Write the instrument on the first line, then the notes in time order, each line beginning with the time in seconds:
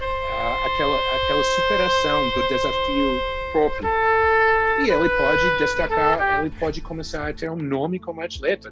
oboe
0.00 C5
3.83 A4
4.88 B4
5.89 A4
6.18 G4